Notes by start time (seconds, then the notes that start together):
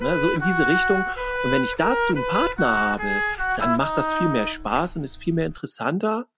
0.00 B4
0.39 F#4
1.16 B4
1.78 A#4
2.14 B4
2.57 F#4
2.98 G#4
3.37 F#4
3.59 E4
3.77 D#4